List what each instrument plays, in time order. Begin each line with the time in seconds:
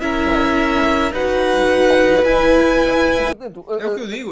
0.00 cello C#4, viola E4, violin A#4 E5
1.11 cello D#4, viola F#4, violin B4 F#5
2.24 cello E4, viola E4, violin G#5